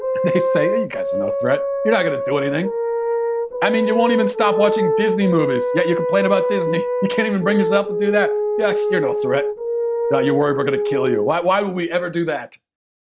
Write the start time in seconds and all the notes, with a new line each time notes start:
0.00 C5
0.90 C#5
2.62 A#4
3.51 B4
4.34 A4
5.20 B4
7.39 A4
7.83 G#4
9.57 A#4
10.46 G#4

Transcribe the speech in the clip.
They say, you guys are no threat. You're not going to do anything. I mean, you won't even stop watching Disney movies. Yet you complain about Disney. You can't even bring yourself to do that. Yes, you're no threat. No, you're worried we're going to kill you. Why, why would we ever do that?